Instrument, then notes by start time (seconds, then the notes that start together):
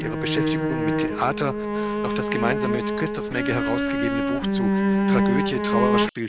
cello
0.00 D#3
1.09 G#3
3.33 C#4
4.41 G3
5.53 G#3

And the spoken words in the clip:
ihrer Beschäftigung mit Theater noch das gemeinsam mit Christoph Megge herausgegebene Buch zu Tragödie, Trauerspiel,